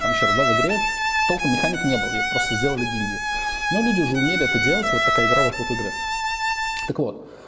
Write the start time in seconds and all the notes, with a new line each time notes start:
0.00 E5
0.69 A5
1.39 G#5
1.73 F#5
2.77 G#5
4.14 F#5
4.82 E5
5.51 A5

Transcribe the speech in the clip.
Там еще раз, да, в игре толком механик не было, ее просто сделали гильдии. Но люди уже умели это делать, вот такая игра вокруг игры. Так вот,